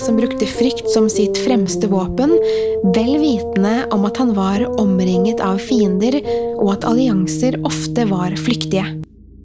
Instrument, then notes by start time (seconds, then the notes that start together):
tuba
0.00 C4
0.55 A#3
0.82 A3
1.13 G3
1.67 F3
2.27 A3
2.83 A#3
4.55 B3
5.11 A#3
5.67 G#3
6.24 A#3
6.79 D#3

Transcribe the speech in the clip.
som brukte frykt som sitt fremste våpen, vel vitende om at han var omringet av fiender, og at allianser ofte var flyktige.